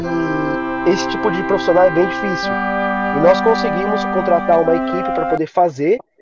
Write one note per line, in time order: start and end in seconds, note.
0.00 2.41 C3
0.00 2.42 E4
0.00 5.37 G4
0.00 2.42 C5
2.41 4.64 G3
2.41 4.62 B3
2.41 4.65 D5
4.62 5.36 C4
4.62 5.37 C4
4.62 5.02 E5
5.02 5.37 F5